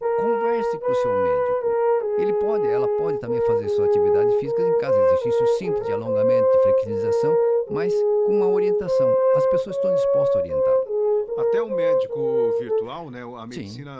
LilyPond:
\new Staff \with { instrumentName = "horn" } { \time 4/4 \tempo 4 = 149 ais'2 b'2 | ais'4 gis'2. | ais'4 gis'2 ais'4 | c''4 ais'4 gis'8 ais'8 c''4~ |
c''4 ais'2 gis'4~ | gis'2 c''2 | cis''2 c''4 gis'4 | ais'4 c''4 ais'4. a'8 | }